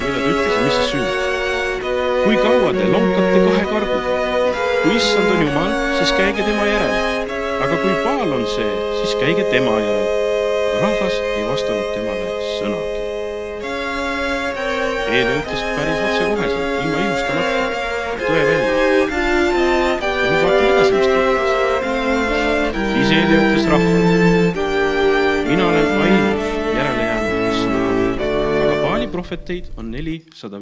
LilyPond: <<
  \new Staff \with { instrumentName = "violin" } { \time 4/4 \tempo 4 = 66 e''4 fis''4 dis''4 cis''4 | dis''4 f''4 fis''4 gis''4 | e''4 dis''2.~ | dis''2. f''4 |
g''4 gis''4 f''2 | gis''4 a''4 g''8 f''8 e''4 | f''4 g''4 a''4 g''4 | f''4 e''2 d''4 | }
  \new Staff \with { instrumentName = "violin" } { \time 4/4 cis''2 b'4 ais'4 | b'2 cis''4 dis''4 | cis''4 c''2.~ | c''2. cis''4~ |
cis''4 dis''4 cis''2 | c''4 f''8 dis''8 d''4 c''4~ | c''4 ais'4 a'4 g'4 | a'2~ a'8 g'8 fis'4 | }
  \new Staff \with { instrumentName = "viola" } { \time 4/4 gis'4 fis'2.~ | fis'4 gis'4 cis'4 gis'4~ | gis'1~ | gis'1 |
ais'4 gis'2 ais'4 | gis'8 g'8 f'4 g'2 | c'8 d'8 e'2 d'4~ | d'2 cis'4 a4 | }
  \new Staff \with { instrumentName = "cello" } { \time 4/4 cis'8 b8 ais4 b4 fis4 | b4 ais8 gis8 ais4 c'4 | cis'4 gis2.~ | gis2. cis'4 |
c'8 ais8 c'4 cis'4 c'8 ais8 | f'8 dis'8 d'8 c'8 b4 c'8 ais8 | a4 g4 f4 ais4 | a8 g8 a4 a,4 d4 | }
>>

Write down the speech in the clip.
ja mida ta ütles ja mis siis sündis. kui kaua te lonkate kahe karguga? kui issand on jumal, siis käige tema järel. aga kui Baal on see, siis käige tema järel. aga rahvas ei vastanud temale sõnagi. Eelia ütles päris otsekoheselt, ilma ilustamata, tõe välja. ja nüüd vaatame edasi, mis ta ütles. siis Eelia ütles rahvale mina olen ainus järele jäänud issanda prohvet, aga Paali prohveteid on nelisada